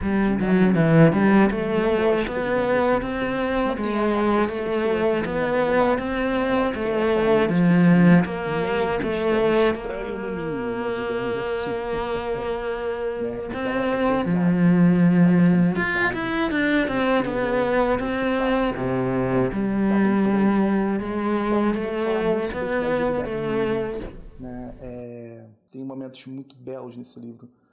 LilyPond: \new Staff \with { instrumentName = "cello" } { \time 4/4 \tempo 4 = 80 g8 fis8 e8 g8 a4 b4 | c'4 gis4 a4 b4 | c'4 a4 f4 ais4 | a4 ais2.~ |
ais2 c'4 f4~ | f4 f'8 e'8 d'8 c'8 b4 | c'4 c4 g2 | gis4 a4 b4 a4 | }